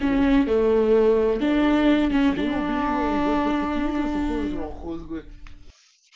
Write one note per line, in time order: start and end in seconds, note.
0.00 0.47 C#4
0.47 1.40 A3
1.40 2.10 D4
2.10 2.34 C#4
2.36 4.70 D4